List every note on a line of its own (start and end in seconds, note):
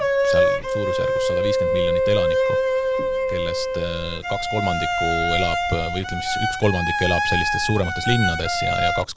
0.00 0.60 C#5
0.63 4.22 C5
4.22 6.02 F5
6.03 6.62 F#5
6.62 7.82 G#5
7.82 8.42 F#5
8.43 9.03 F5